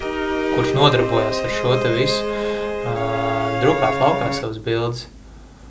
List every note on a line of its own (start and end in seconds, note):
0.00 0.73 D#4
0.00 1.45 G4
0.00 0.74 A#4
0.00 2.95 D#5
0.73 1.47 C4
0.73 2.95 C5
1.48 2.95 G#3
1.48 4.43 G#4
2.95 3.69 C#4
2.95 4.43 C#5
2.95 4.43 F5
3.72 4.43 C#3